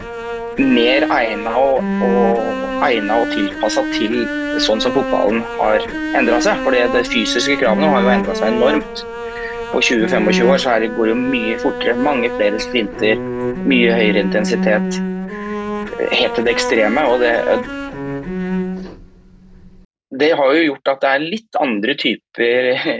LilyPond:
\new Staff \with { instrumentName = "cello" } { \time 4/4 \tempo 4 = 102 ais4 dis'4 ais4 g4 | c'4 d'4 dis'4 d'4 | c'4 ais4 dis'4 c'4 | cis'4 g4 a4 ais4~ |
ais4 fis4 b2~ | b2 b,4 fis4~ | fis2 gis4 ais4 | b8 cis'8 dis'8 b8 cis'8 cis8 fis4 | }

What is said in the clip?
mer egna og, og, og tilpassa til sånn som fotballen har endra seg. For de fysiske kravene har jo endra seg enormt på 20-25 år så det, går det mye fortere. Mange flere sprinter, mye høyere intensitet. Helt til det ekstreme. og det, det har jo gjort at det er litt andre typer